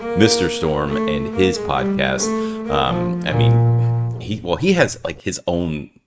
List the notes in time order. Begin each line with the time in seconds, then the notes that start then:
0.00 A#3
0.90 A3
1.33 A#3
1.54 G#3
1.75 G3
2.21 A3
2.65 A#3
2.88 F3
3.30 A#2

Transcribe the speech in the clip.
Mr. Storm, and his podcast. Um, I mean, he well, he has like his own